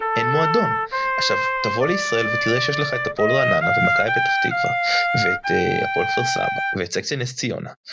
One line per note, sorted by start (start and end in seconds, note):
0.00 0.90 A4
0.91 1.80 C5
1.80 3.15 D5
3.17 3.60 D#5
3.60 4.06 F5
4.06 4.50 G5
4.50 5.40 F5
5.43 6.78 G5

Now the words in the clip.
אין מועדון. עכשיו תבוא לישראל ותראה שיש לך את הפועל רעננה ומכבי פתח תקווה ואת uh, הפועל כפר סבא ואת סקציה נס ציונה